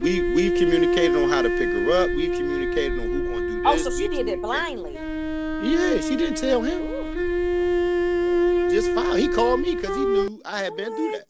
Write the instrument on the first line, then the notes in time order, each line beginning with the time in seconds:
viola
0.01 F4
4.93 D#4
7.15 F4
9.84 G4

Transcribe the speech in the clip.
we we've communicated on how to pick her up. We've communicated on who gonna do oh, this. oh, so she did it blindly. Yeah, she didn't tell him. Ooh. Okay. Well. Just file. He called me because he knew I had been through that.